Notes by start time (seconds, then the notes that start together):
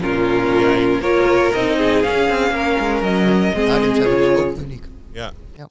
0.00 A#2 C#4 F4 A#4
1.00 A#3 F4 A#4 C#5
1.53 C4 D#4 D#5
1.77 G#4
2.02 C#4 F5
2.29 C4
2.50 A#3 A#4
2.79 G#3
3.01 F#3 D#5
3.54 G#3 C4 G#4
4.04 C#3 F4 C#5